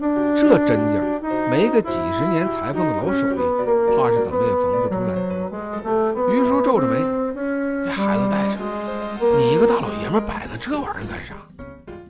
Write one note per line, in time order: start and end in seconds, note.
0.00 1.21 D4
1.21 1.82 D#4
1.83 2.74 E4
2.74 3.04 D#4
3.05 3.35 C#4
3.35 3.65 B3
3.65 4.26 A#3
4.29 4.89 B3
4.89 5.50 F#3
5.50 5.81 G#3
5.83 6.14 A3
6.14 6.74 B3
6.74 7.34 C4
7.34 7.95 C#4
7.96 8.57 G3
8.57 9.19 G#3
9.19 9.80 A#3
9.80 10.41 G#3